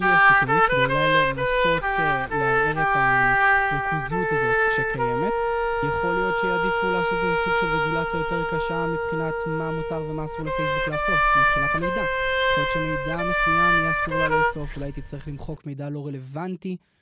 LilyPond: \new Staff \with { instrumentName = "oboe" } { \time 4/4 \tempo 4 = 132 g'4 a'8 b'8 c''4 b'4 | g'4 a'4 g'2~ | g'4 a'2 ais'4~ | ais'1~ |
ais'1~ | ais'2. c''4 | d''2 c''2~ | c''4 d''2 c''8 ais'8 | }